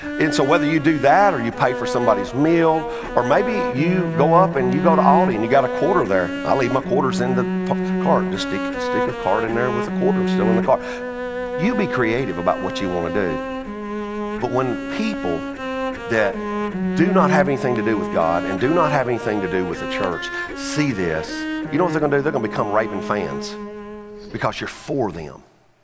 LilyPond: \new Staff \with { instrumentName = "cello" } { \time 4/4 \tempo 4 = 79 d'4 cis'4 b4 ais4 | b4 e4 fis4 b4 | cis'4 fis2 cis'8 b8 | ais8 gis8 fis4 b2 |
c'2 gis4 cis'4~ | cis'8 c'8 ais8 gis8 fis4 gis4 | cis'8 c'8 ais4 c'8 f'8 cis'8 ais8 | dis'8 dis8 gis2. | }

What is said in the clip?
And so, whether you do that or you pay for somebody's meal, or maybe you go up and you go to Aldi and you got a quarter there. I leave my quarters in the cart. Just stick, stick a card in there with a quarter still in the cart. You be creative about what you want to do. But when people that do not have anything to do with God and do not have anything to do with the church see this, you know what they're going to do? They're going to become Raven fans because you're for them.